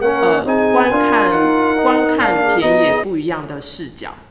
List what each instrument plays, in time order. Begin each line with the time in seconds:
0.00 tuba A#3, trombone C#4, horn A#4, trumpet F#5
0.44 tuba C4, trombone D#4, horn G#4, trumpet G#5
0.87 tuba D4, trombone F4, horn A#4
1.31 tuba D#4, trumpet F#5
1.77 trombone D#4
2.18 tuba A#3, trombone D4, trumpet F5
2.42 horn G#4
2.60 tuba B3, trombone D#4, horn F#4, trumpet D#5
2.83 horn G#4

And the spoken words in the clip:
呃，观看观看田野不一样的视角。